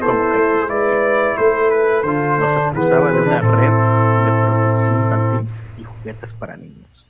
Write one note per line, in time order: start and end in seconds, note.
0.00 0.34 B3
0.00 0.68 E4
0.00 0.67 A4
0.00 0.69 C5
0.34 0.68 A3
0.67 1.36 G#3
0.67 2.04 E4
0.67 1.37 B4
0.67 1.37 D5
1.37 2.03 A3
1.37 2.73 A4
1.37 1.70 C5
1.70 2.02 B4
2.02 2.71 D3
2.02 2.40 F4
2.02 2.70 C5
2.40 2.74 D4
2.73 3.41 E3
2.73 3.08 B3
2.73 3.41 G#4
2.73 3.40 B4
3.09 3.24 C4
3.24 3.41 D4
3.40 5.45 A2
3.40 5.45 C4
3.40 5.46 E4
3.40 5.45 A4